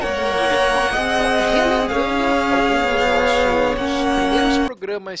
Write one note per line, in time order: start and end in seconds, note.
0.00 0.96 A#3
0.00 0.95 A#4
0.00 0.92 C#5
0.00 1.88 F#5
0.92 1.90 C4
0.92 3.77 G#4
0.92 1.86 D#5
1.88 2.83 C#4
1.88 4.68 C#5
1.88 3.75 F5
2.83 3.76 B3
3.76 4.68 A#3
3.76 4.68 C#4
3.76 4.68 F#5